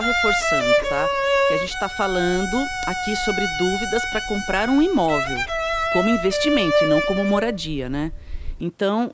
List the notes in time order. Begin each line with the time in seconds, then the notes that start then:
0.00 F5
0.41 E5
0.60 D5
0.83 C#5
1.70 F#5
5.09 E5
5.26 F#5
5.36 G5
5.47 E5
6.30 D5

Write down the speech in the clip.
reforçando, tá? Que a gente está falando aqui sobre dúvidas para comprar um imóvel, como investimento e não como moradia, né? Então,